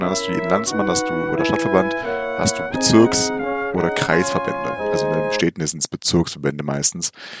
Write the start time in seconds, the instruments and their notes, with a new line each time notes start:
0.00 tuba C#4, trombone E4, horn A#4, trumpet E5
0.66 tuba D#4, trombone F#4, horn B4, trumpet F#5
1.33 tuba E4, trombone E4, trumpet G#5
2.02 tuba A#3, horn C#5, trumpet F#5
2.71 tuba C4, trombone D#4, horn G#4, trumpet G#5
3.05 trumpet F#5
3.38 tuba C#4, trombone C#4, trumpet F5
3.75 trombone D#4, trumpet F#5
4.09 trombone F4, horn C#5, trumpet G#5
4.76 tuba G#3, trombone D#4, horn C5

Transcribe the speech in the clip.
dann hast du jeden Landesverband, hast du, oder Stadtverband, hast du Bezirks- oder Kreisverbände. Also in den Städten sind es Bezirksverbände meistens.